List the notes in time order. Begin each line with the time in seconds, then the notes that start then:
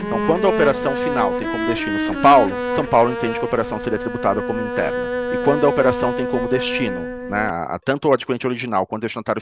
0.00 G#3
0.36 A3
0.71 B3
1.42 E4
1.77 D#4
2.13 C#4
2.49 B3
2.84 A#3
3.55 B3